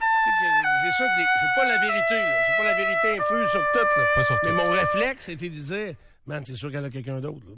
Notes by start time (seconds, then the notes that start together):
0.00 A5
0.63 F#5
1.88 E5
3.18 D5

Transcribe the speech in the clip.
sais que c'est ça j'ai pas la vérité, là. J'ai pas la vérité infuse sur tout, là. Pas sur Mais tout. mon réflexe, c'était de dire, man, c'est sûr qu'elle a quelqu'un d'autre, là.